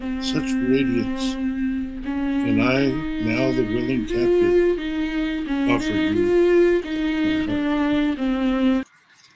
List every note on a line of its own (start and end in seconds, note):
0.00 2.02 C4
2.05 2.73 C#4
2.75 4.09 D#4
4.09 4.77 F4
4.77 5.45 D#4
5.46 5.80 C#4
5.80 6.14 D#4
6.14 6.82 F4
6.84 7.48 D#4
7.48 8.16 D4
8.17 8.83 C4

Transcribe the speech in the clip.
such radiance. And I, now the willing captive, offer you my heart.